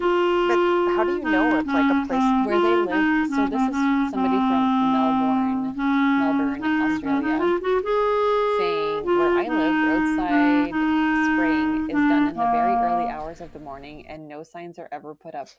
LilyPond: \new Staff \with { instrumentName = "clarinet" } { \time 4/4 \tempo 4 = 146 f'2. dis'4 | cis'4 c'4 f'4 dis'4 | cis'8 c'8 cis'4 c'2~ | c'2 cis'2 |
dis'4 cis'8 dis'8 f'8 fis'8 gis'4~ | gis'2 f'4 dis'4~ | dis'4 d'4 dis'2~ | dis'4 d'4 ais2 | }